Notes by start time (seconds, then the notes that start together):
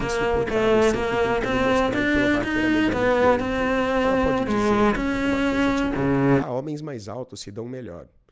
0.00 A#3
0.49 A3
0.93 A#3
1.43 C4
1.93 D4
2.43 D#4
2.92 B3
3.39 C4
4.46 G#3
4.95 C#4
5.95 C#3